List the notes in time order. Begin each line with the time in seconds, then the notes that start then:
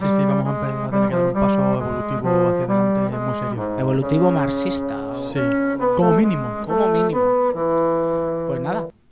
0.00 G3
0.43 G#3
0.91 G3
1.11 F3
1.33 G3
1.78 G#3
2.23 F3
2.67 G3
3.11 G#3
3.55 G#2
4.00 C#3
5.34 C#4
5.79 B3
6.00 A3
6.22 G#3
6.67 A3
7.11 B3
7.54 E3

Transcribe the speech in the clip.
Sí, sí, vamos a, a tener que dar un paso evolutivo hacia adelante muy serio. Evolutivo marxista. o- Sí, como mínimo. Como mínimo. Pues nada,